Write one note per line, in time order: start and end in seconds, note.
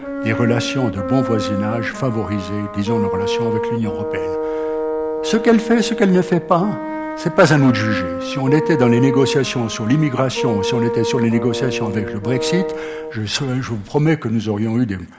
0.00 0.94 C#4
0.95 1.88 C4
1.93 2.85 G#3
2.85 3.78 A#3
3.81 6.60 D#3
6.60 7.53 D#4
7.55 8.45 C4
8.45 9.38 A#3
9.41 10.34 G#3
10.34 11.28 A#3
11.29 12.20 A#2
12.20 13.14 D#3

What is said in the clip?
des relations de bon voisinage favorisées, disons, nos relations avec l'Union européenne. Ce qu'elle fait, ce qu'elle ne fait pas, ce n'est pas à nous de juger. Si on était dans les négociations sur l'immigration, si on était sur les négociations avec le Brexit, je, vous promets que nous aurions eu des